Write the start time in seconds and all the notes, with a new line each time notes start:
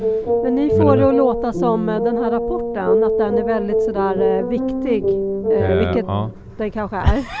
0.00 A3
0.25 A#3
0.66 A3
1.08 A#3
1.54 F3
1.95 A#3
2.84 A3
3.28 A#3
3.69 A3
3.94 G3
4.16 A3
4.38 B3
4.56 C4
5.02 G3
5.43 A3
5.67 G3
5.87 F#3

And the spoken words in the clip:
Men ni får men det att låta som eh, den här rapporten, att den är väldigt sådär eh, viktig Eh, vilket ja. den kanske är.